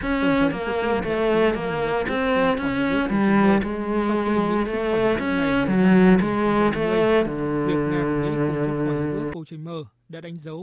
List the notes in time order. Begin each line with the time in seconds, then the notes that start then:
0.02 C#4
0.51 A#3
1.03 A3
1.54 A#3
2.08 C4
2.57 C#4
3.09 G3
3.63 G#3
4.66 A3
5.19 C#4
5.67 F#3
6.21 G#3
6.74 A3
7.25 D3